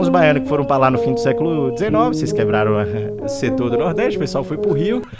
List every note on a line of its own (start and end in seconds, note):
0.00 0.45 C4
0.45 0.91 C#4
0.92 1.84 A#3
1.88 2.26 D#3
2.26 3.18 G#3
3.21 3.44 C#4
3.45 3.68 C4
3.69 3.90 A#3
3.90 4.13 G#3
4.13 4.55 F#3
4.55 5.01 G#3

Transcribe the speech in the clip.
os baianos que foram pra lá no fim do século XIX. Vocês quebraram o setor do Nordeste, o pessoal foi pro Rio,